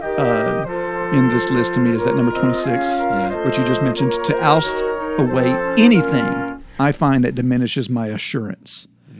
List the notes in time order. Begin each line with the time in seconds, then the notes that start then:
0.00 D#3 G4 D#5
0.64 F3 F4 A4 C5
1.95 A#3 A#4 C#5
2.31 C4 D#5
2.62 C#4 G#4 F5
2.98 A#4
3.28 A3 C5 D#5
3.94 A#3 A#4 C#5
4.28 C5
4.61 D#3 F#4 C#5
4.95 D#4
5.24 F3 C4 A4 C5
5.62 C#4
5.76 D#4
5.90 A#2 C#4 F4 A#4